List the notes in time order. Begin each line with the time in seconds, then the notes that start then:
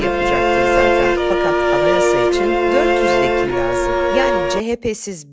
0.00 A3 F4 C5 F5
1.15 A#3 A#4 D5
2.31 A3 C5 F5
3.49 A#3 A#4 C#5